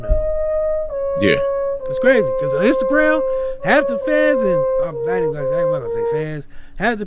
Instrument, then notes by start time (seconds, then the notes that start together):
horn
0.00 D#5
0.89 C#5
1.79 C5
3.59 C#5
4.01 C5
4.91 A#4
5.36 C5
5.80 A#4